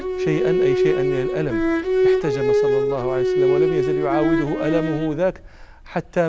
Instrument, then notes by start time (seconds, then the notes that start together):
viola
0.00 F#4
1.49 E4
1.83 F#4
2.22 G#4
2.98 F#4
4.09 E4
4.45 D#4